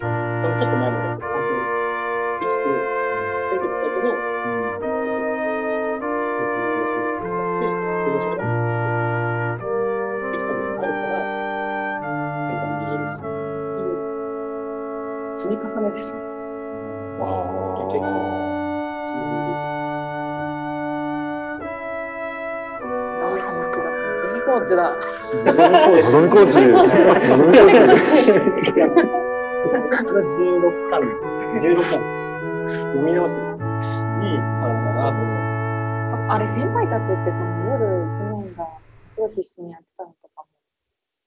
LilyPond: <<
  \new Staff \with { instrumentName = "trumpet" } { \time 4/4 \tempo 4 = 50 ais'4 d''4 c''4 d''4 | dis''4 d''4 c''4 ais'4 | d''4 g''4 f''4 e''4~ | e''2. fis''4~ |
fis''2 e''4 d''4~ | d''4 cis''4 b'4 a'4 | d''4 cis''4 b'2 | a'1 | }
  \new Staff \with { instrumentName = "horn" } { \time 4/4 f'4 ais'4 c''4. ais'8~ | ais'8 a'8 ais'4 a'4 f'4 | ais'2 a'2~ | a'1~ |
a'2. b'4~ | b'4 a'4 fis'2~ | fis'8 b'8 a'2 gis'4 | e'1 | }
  \new Staff \with { instrumentName = "trombone" } { \time 4/4 d'4 f'2. | dis'4 f'4. dis'8 d'4 | ais8 c'8 d'2 cis'4~ | cis'2. d'4~ |
d'2 e'4 fis'4 | e'2 d'4 cis'4 | b4 cis'4 fis'4 e'8 d'8 | cis'1 | }
  \new Staff \with { instrumentName = "tuba" } { \time 4/4 ais,4 ais4 a4 ais4 | c'4 d'8 dis'8 f4 ais,4 | g2 d4 a4~ | a2. d'4 |
d4 d'4 cis'4 b4 | gis4 a4 b4 fis4 | b4 a4 dis4 e4 | a,1 | }
>>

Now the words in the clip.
そのちょっと前まではそれちゃんと生きて防げてたけど、うん。まあ、ちょっと向こうの戦略が変わって通用しなくなっちゃったけど、やってきたものがあるから、先輩も言えるしっていう積み重ねですよ。ああ。試合に出てる。そういう話だ。な。ゾミコーチだ。のぞみコーチのぞみコーチ。のぞみコーチ。あの16巻、16巻、読み直して、いいからだなと思って。そあれ先輩たちってその夜一年がすごい必死にやってたのとかも